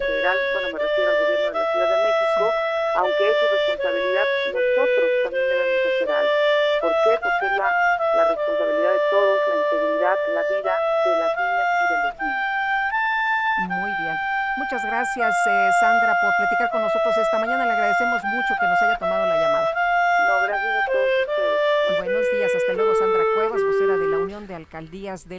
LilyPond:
\new Staff \with { instrumentName = "clarinet" } { \time 4/4 \tempo 4 = 79 cis''4 d''4 e''2 | d''4 cis''4 b'4 c''4 | d''4 e''8 f''16 g''16 f''8 e''8 d''4~ | d''2 e''4 f''4 |
g''4 a''4 g''2 | f''2 e''4 f''4 | g''8 f''8 e''4 f''4 g''8 c''8 | d''4 b'4 a'4 g'4 | }